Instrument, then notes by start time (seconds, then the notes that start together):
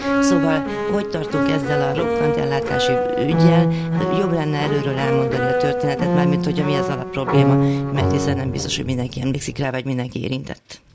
double bass
0.00 C#4
0.66 G#3
1.30 C#4
1.64 B3
2.00 A#3
2.68 B3
3.32 E3
3.96 F#3
4.65 G#3
4.99 A#3
5.34 B3
5.99 F3
6.61 F#3
7.32 C#3
7.97 F#2